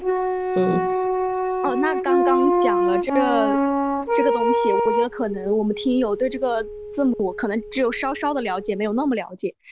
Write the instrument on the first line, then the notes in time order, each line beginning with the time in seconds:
saxophone
0.00 F#4
2.02 F4
3.03 C#4
4.06 A#4
5.07 G#4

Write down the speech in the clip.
嗯，哦，那刚刚讲了这个这个东西，我觉得可能我们听友对这个。字母可能只有稍稍的了解，没有那么了解。